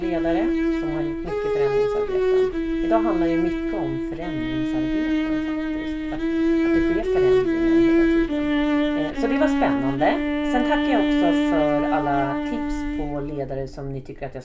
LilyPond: \new Staff \with { instrumentName = "viola" } { \time 4/4 \tempo 4 = 143 e'2. gis'4~ | gis'4 fis'4 e'2~ | e'2 dis'2~ | dis'2~ dis'8. e'4~ e'16~ |
e'8. fis'4 e'2 d'16~ | d'4.~ d'16 cis'2 d'16~ | d'1~ | d'1 | }